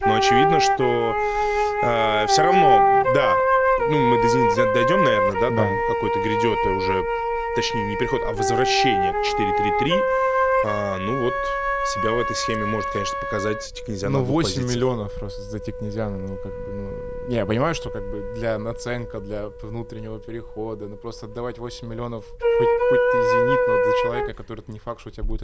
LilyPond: \new Staff \with { instrumentName = "flute" } { \time 4/4 \tempo 4 = 79 g'4 gis'2 g'4 | c''4 ais'4 c''4 ais'4~ | ais'2. g'4 | gis'4 c''4 cis''2~ |
cis''2 b'2~ | b'1~ | b'1~ | b'4. ais'8 b'4.~ b'16 gis'16 | }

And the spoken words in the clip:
Но очевидно, что э, все равно, да, ну, мы до «Зенита» дойдем, наверное, да, да. там какой-то грядет уже, точнее, не переход, а возвращение к 4-3-3. А, ну вот, себя в этой схеме может, конечно, показать Тикнезиан. Ну, 8 позициях. миллионов просто за Тикнезиана, ну, как бы, ну... Не, я понимаю, что как бы для наценка, для внутреннего перехода, ну, просто отдавать 8 миллионов хоть, хоть ты «Зенит», но за человека, который не факт, что у тебя будет